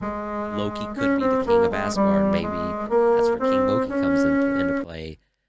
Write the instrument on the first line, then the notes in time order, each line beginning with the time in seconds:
bassoon
0.01 G#3
0.96 C#4
1.19 C4
1.46 A#3
1.70 G#3
1.94 G3
2.41 G#3
2.89 A#3
3.39 C4
3.88 C#4